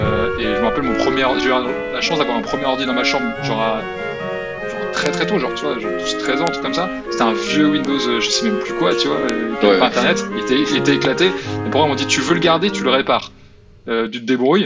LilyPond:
<<
  \new Staff \with { instrumentName = "trumpet" } { \time 4/4 \tempo 4 = 147 cis''4 d''4 e''4 fis''4 | e''2 dis''4 f''4~ | f''16 fis''8 gis''8 fis''8 f''8 dis''4.~ dis''16~ | dis''16 f''8 dis''8 cis''4 dis''4 f''8.~ |
f''16 dis''4 cis''4 dis''4 c''8.~ | c''16 gis'4 cis''4 dis''4 f''8.~ | f''16 dis''8 cis''8 c''4 ais'4.~ ais'16 | gis'2. ais'4 | }
  \new Staff \with { instrumentName = "clarinet" } { \time 4/4 ais'4 b'4 a'8 g'8 fis'4 | b'4 cis''4 dis''4 cis''4~ | cis''2.~ cis''16 c''8.~ | c''4~ c''16 ais'4 gis'4.~ gis'16~ |
gis'4~ gis'16 ais'2 gis'8.~ | gis'16 c''4 ais'4 gis'4.~ gis'16~ | gis'16 ais'4 gis'2 g'8. | dis'1 | }
  \new Staff \with { instrumentName = "viola" } { \time 4/4 fis'2 e'4 d'4~ | d'4 cis'4 gis'2~ | gis'4~ gis'16 ais'2 gis'8.~ | gis'16 a'4 f'8 fis'8 f'8 dis'4 cis'16~ |
cis'8. c'8 f'4 dis'4.~ dis'16~ | dis'16 fis'4 f'4 dis'4 cis'8 c'16~ | c'16 ais4 dis'4 f'4 dis'16 cis'8 | c'2. ais4 | }
  \new Staff \with { instrumentName = "double bass" } { \time 4/4 fis4 b4 cis'4 d'4 | gis4 ais4 c'4 cis'4~ | cis'16 cis8 ais8 fis8 gis8 fis4 gis8 fis16~ | fis16 f4 ais4 c'4 cis'8.~ |
cis'16 gis2 g4 gis8.~ | gis4~ gis16 ais4 c'4 cis'8.~ | cis'16 g4 gis4 cis8. dis4 | gis,2 gis4 g4 | }
>>